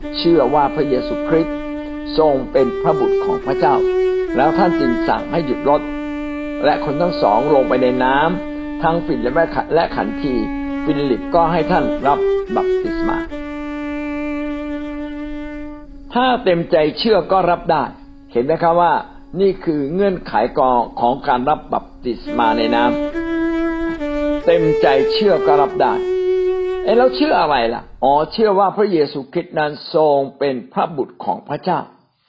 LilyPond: \new Staff \with { instrumentName = "viola" } { \time 4/4 \tempo 4 = 70 d'2. g'4 | fis'4 e'4 d'2~ | d'2.~ d'8 cis'8~ | cis'4. d'8 g'8 fis'8 e'8 d'8~ |
d'2~ d'8 cis'4.~ | cis'1~ | cis'2 d'4 e'4 | d'8 a'4 g'8 fis'2 | }